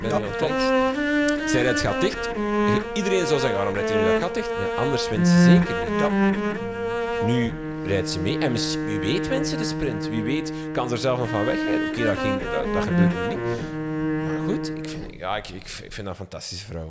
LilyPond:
\new Staff \with { instrumentName = "cello" } { \time 4/4 \tempo 4 = 128 gis8 ais8 c'4 d'4 dis'8 d'8 | c'8 ais8 gis4 ais2 | a4 ais2 f4 | ais8 gis8 g8 gis8 ais2 |
dis1~ | dis1 | dis'4. d'8 c'8 ais8 gis8 f8 | ais8 ais,8 dis2. | }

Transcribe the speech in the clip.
met Ja, klopt. Zij rijdt het gaat dicht. Iedereen zou zeggen, waarom rijdt hij nu dat gat dicht? Maar ja, anders wint ze zeker niet. ja, Nu rijdt ze mee. En wie weet wint ze de sprint. Wie weet kan ze er zelf nog van wegrijden. Oké, dat, ging, dat, dat gebeurt nu niet. Maar goed, ik vind, ja, ik, ik, vind dat een fantastische vrouw.